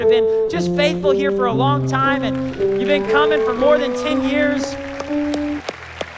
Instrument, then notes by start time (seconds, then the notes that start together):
tuba
0.00 A3
0.53 F3
1.02 G3
1.51 C3
2.03 C4
2.58 G3
3.06 A3
3.57 B3
4.08 C4
4.57 C#4
5.07 D4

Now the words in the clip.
have been just faithful here for a long time and you've been coming for more than 10 years.